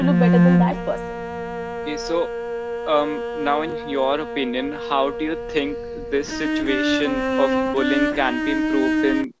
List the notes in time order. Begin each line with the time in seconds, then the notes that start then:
0.00 F3
0.72 A#3
6.28 D#4
6.66 D4
7.03 C4
7.76 D4
8.16 D#4